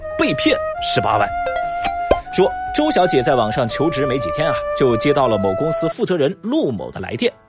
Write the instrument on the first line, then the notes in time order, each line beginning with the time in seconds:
flute
0.00 D#5
0.74 F5
2.23 F#5
3.69 D5
5.19 E5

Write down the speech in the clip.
被骗十八万。说周小姐在网上求职没几天啊，就接到了某公司负责人陆某的来电。